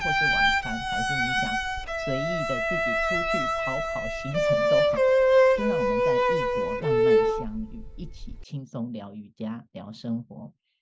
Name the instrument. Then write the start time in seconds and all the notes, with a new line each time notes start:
violin
0.00 G5
0.62 F#5
1.87 E5
4.34 D5
4.96 C5
5.57 B4
6.82 A4